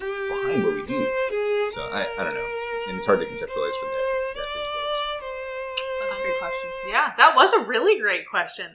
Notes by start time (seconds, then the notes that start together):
0.00 G4
0.88 C5
1.30 G#4
1.72 A#4
3.47 C5
4.34 D5
5.20 C5